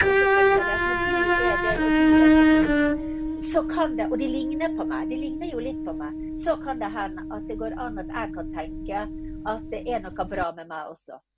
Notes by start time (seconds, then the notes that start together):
0.01 G4
0.57 F4
1.76 D#4
2.64 D4
2.92 D#4